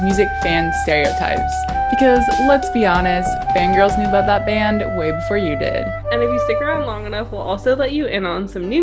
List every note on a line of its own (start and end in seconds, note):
0.00 0.86 G5
0.88 1.73 F#5
1.73 2.58 G5
2.58 3.44 F#5
3.45 3.87 G5
3.87 4.30 F#5
4.31 6.02 E5
6.03 6.89 D5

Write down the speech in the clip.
music fan stereotypes. Because let's be honest, fangirls knew about that band way before you did. And if you stick around long enough, we'll also let you in on some new